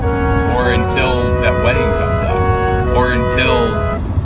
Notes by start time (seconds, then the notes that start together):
0.00 A#3 C#4 C#5 F#5
0.58 F#3 F#4 B4
0.87 A#4
1.12 B3 B4 D#5
1.71 A#3 G#4 E5
1.99 G#3
2.26 A#3 F#4 C#5 F#5
2.84 B3 B4 D#5
3.41 A#3 G#4
3.68 G#3 E5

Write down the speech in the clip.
Or until that wedding comes up. Or until